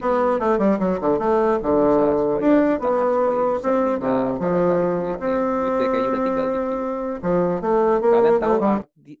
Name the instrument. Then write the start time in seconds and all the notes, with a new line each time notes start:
bassoon
0.01 B3
0.39 A3
0.58 G3
0.79 F#3
1.01 D3
1.18 A3
1.62 D3
2.40 D4
2.79 B3
3.62 C4
3.99 C3
4.39 F3
5.19 C4
7.22 F3
7.61 A3
8.00 A#3
8.40 A3
8.59 G3